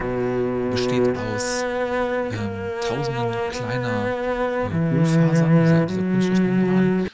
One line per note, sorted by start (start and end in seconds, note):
0.00 1.15 B2
1.15 2.33 B3
2.35 3.52 A#3
3.52 4.70 B3
4.71 5.87 E3
5.87 7.05 F#3